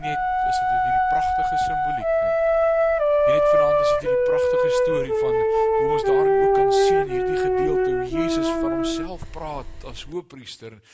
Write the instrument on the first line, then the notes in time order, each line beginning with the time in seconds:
flute
0.00 F#5
2.00 E5
2.99 D5
4.03 B4
5.07 A4
6.03 G4
7.05 F#4
8.09 E4